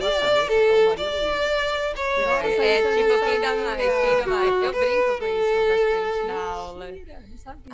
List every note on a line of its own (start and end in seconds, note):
0.00 0.48 D5
0.48 0.96 A4
0.97 1.94 D5
1.96 2.42 C#5
2.42 3.75 A4
3.78 4.26 B4
4.26 4.72 F#4
4.72 5.20 B4
5.20 6.65 A4